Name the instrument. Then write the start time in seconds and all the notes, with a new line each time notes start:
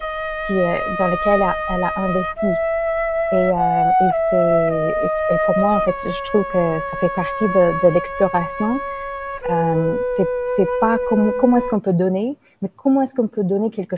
flute
0.00 D#5
2.35 E5
3.53 F#5
4.11 E5
4.70 D#5
5.87 C#5
9.41 B4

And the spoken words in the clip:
qui dans lequel elle a, investi. Et, euh, et, et, et, pour moi, en fait, je trouve que ça fait partie de, l'exploration. Euh, c'est pas comment, comment est-ce qu'on peut donner, mais comment est-ce qu'on peut donner quelque